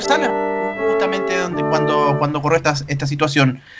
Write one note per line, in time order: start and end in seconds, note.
0.00 0.75 G3
0.00 0.75 D4
0.00 0.74 A#4
0.00 1.51 E5
0.75 1.48 A3
0.75 1.49 C#4
0.75 1.11 A4
1.11 1.48 G4
1.48 2.22 D3
1.48 2.26 A3
1.48 2.25 F#4
1.48 2.26 D5